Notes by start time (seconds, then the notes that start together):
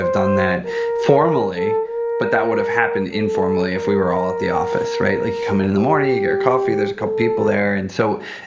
0.00 C5
0.64 A#4
1.55 A4
1.86 A#4
3.11 A4
3.71 A#4
5.71 G4
6.96 A4